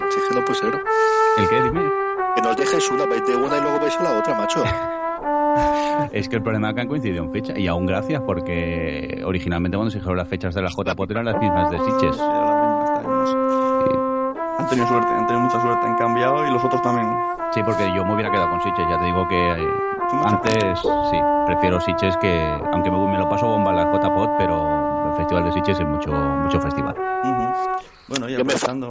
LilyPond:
\new Staff \with { instrumentName = "trombone" } { \time 4/4 \tempo 4 = 69 g'4 a'4 g'8 fis'8 g'4 | e'2 d'4 c'4~ | c'1~ | c'4 d'8 c'8 d'4 c'4~ |
c'8 e'8 f'2. | e'4 f'4. g'8 f'8 e'8 | d'4 e'4 d'2~ | d'2 cis'4 fis'4 | }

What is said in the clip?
Si es que no puede ser. ¿El qué? Dime. Que nos dejes una, vais de una y luego vais a la otra, macho. Es que el problema es que han coincidido en fecha. Y aún gracias, porque originalmente cuando se dijeron las fechas de la JPOT eran las mismas de Sitges. Sí, era la misma este año, ¿no? Han tenido suerte, han tenido mucha suerte, han cambiado y los otros también. Sí, porque yo me hubiera quedado con Sitges. Ya te digo que eh, antes, sí, prefiero Sitges que, aunque me, me lo paso bomba en la JPOT, pero el Festival de Sitges es mucho, mucho festival. Bueno, ya Yo me pensando...